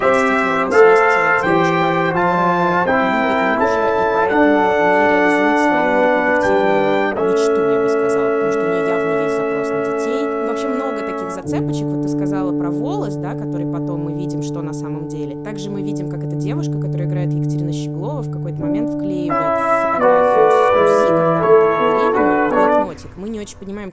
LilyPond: <<
  \new Staff \with { instrumentName = "trumpet" } { \time 4/4 \tempo 4 = 84 e''4 f''4 g''4 a''4 | g''4 a''4 fis''2~ | fis''4 g''4 e''2~ | e''1 |
fis''1~ | fis''1~ | fis''2. e''4 | d''2 cis''4 b'8 cis''16 d''16 | }
  \new Staff \with { instrumentName = "horn" } { \time 4/4 c''1~ | c''8 ais'8 a'2. | b'2 a'2~ | a'1~ |
a'1~ | a'1~ | a'1 | b'2 a'2 | }
  \new Staff \with { instrumentName = "trombone" } { \time 4/4 g'4 a'4 g'4 f'4 | e'2 d'2~ | d'2 cis'2~ | cis'1 |
d'1~ | d'1~ | d'2. e'4 | fis'4 e'2 fis'8 d'8 | }
  \new Staff \with { instrumentName = "tuba" } { \time 4/4 c'4 a4 e4 f4 | c'4 cis'4 d'2 | b4 g4 a2~ | a1 |
d1~ | d1~ | d2 d'4 cis'4 | b8 a8 gis8 e8 a8 b8 d'8 b8 | }
>>